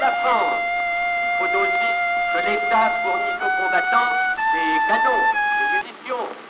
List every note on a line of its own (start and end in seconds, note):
0.00 3.39 F5
3.39 4.35 F#5
4.36 5.33 A5
5.33 5.82 G#5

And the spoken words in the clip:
la France. Il faut aussi que l'État fournisse aux combattants des canons, des munitions,